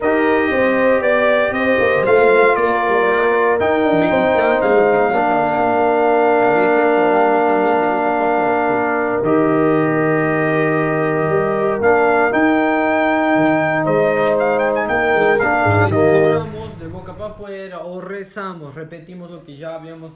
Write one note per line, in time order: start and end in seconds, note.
0.00 0.50 D#4
0.00 2.07 G4
0.00 0.50 A#4
0.00 1.02 D#5
0.50 1.00 C4
0.50 1.02 C5
1.00 1.51 B3
1.00 1.53 D5
1.51 1.77 C4
1.51 2.58 C5
1.51 2.04 D#5
1.79 2.04 A#3
2.06 2.57 A3
2.06 3.59 F4
2.06 2.55 F5
2.55 3.59 A#3
2.55 4.09 A#4
2.55 3.58 D5
3.59 5.13 D#4
3.59 3.84 D#4
3.59 4.61 G5
3.84 4.09 D4
4.09 4.34 C4
4.09 5.11 C5
4.34 4.60 A#3
4.61 5.11 G#3
4.61 9.22 F5
5.11 9.21 A#3
5.11 9.23 D4
5.11 13.83 A#4
9.22 11.27 D#3
9.22 11.81 G4
9.22 11.80 D#5
11.27 11.78 G3
11.80 12.31 A#3
11.80 12.31 D4
11.80 12.33 F5
12.31 15.38 D#4
12.31 13.35 D#4
12.31 13.85 G5
13.35 13.86 D#3
13.83 14.88 G#3
13.83 14.86 C5
13.83 14.36 D#5
14.39 14.58 F5
14.58 14.71 G5
14.75 14.87 G#5
14.87 15.14 A#3
14.87 15.62 A#4
14.87 15.39 G5
15.14 15.40 G#3
15.39 15.65 A#3
15.39 15.91 D4
15.39 15.90 F5
15.62 15.87 G#2
15.62 15.88 G#4
15.87 16.38 D#3
15.87 16.43 A#3
15.87 16.40 G4
15.87 16.42 D#5